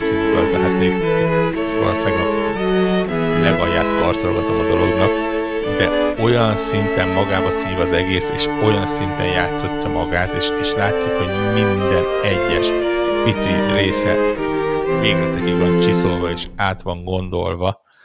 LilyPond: <<
  \new Staff \with { instrumentName = "violin" } { \time 4/4 \tempo 4 = 117 a'2 b'4 cis''4~ | cis''4 dis''4 e''2 | cis''2. d''4 | e''1 |
fis''1~ | fis''2 g''4 dis''4 | f''8 dis''8 d''4 dis''8 d''8 c''4 | ais'4 c''4 a'2 | }
  \new Staff \with { instrumentName = "violin" } { \time 4/4 e'4 fis'8 a'4 gis'8 a'4~ | a'2 gis'4 b'4 | a'2.~ a'8 gis'8 | a'1~ |
a'1 | d''2. c''4~ | c''4 ais'2~ ais'8 gis'8 | g'2 f'2 | }
  \new Staff \with { instrumentName = "viola" } { \time 4/4 cis'2 e'2~ | e'4 fis'4 b4 e'4~ | e'2. d'4 | cis'1 |
d'1 | a'2 g'2 | f'2 dis'2~ | dis'4 c'2. | }
  \new Staff \with { instrumentName = "cello" } { \time 4/4 a8 gis8 fis4 e4 a4 | gis4 fis4 e4 gis4 | a2. b4 | a1 |
d1 | d'4 c'4 b4 c'8 ais8 | a4 ais8 gis8 g4 gis4 | dis4 e4 f2 | }
>>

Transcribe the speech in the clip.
szintből, tehát még, még valószínűleg a legalját karcolgatom a dolognak, de olyan szinten magába szív az egész, és olyan szinten játszotja magát, és, és látszik, hogy minden egyes pici része végletekig van csiszolva, és át van gondolva,